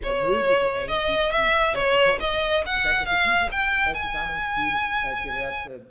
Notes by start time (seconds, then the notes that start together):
0.03 C#5
0.88 D#5
1.31 E5
1.74 C#5
2.20 D#5
2.66 F#5
3.05 F5
3.51 G5
3.94 G#5